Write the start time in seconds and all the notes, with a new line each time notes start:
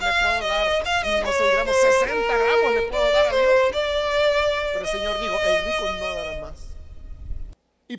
0.00 F5
0.40 D#5
0.85 F5
1.03 D#5
1.25 C#5
1.65 C5
2.07 A#4
2.92 D5
3.30 C5
3.73 D5
4.83 D#5